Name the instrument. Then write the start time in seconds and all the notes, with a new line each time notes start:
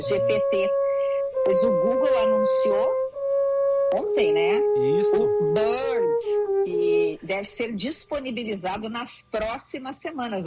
horn
0.00 C#5
1.33 C5
3.12 C#5
4.00 G#4
5.79 A#4
6.23 G#4
6.45 G4
6.69 G#4